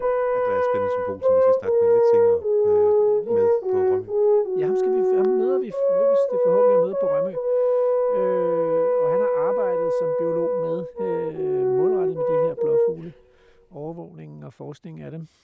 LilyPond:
\new Staff \with { instrumentName = "horn" } { \time 4/4 \tempo 4 = 148 b'2. c''4 | ais'2 gis'2 | ais'4 fis'4 gis'4 fis'4~ | fis'2 cis''4. b'8~ |
b'4 cis''4 b'2~ | b'1~ | b'2. ais'4 | fis'2 b'4 ais'4 | }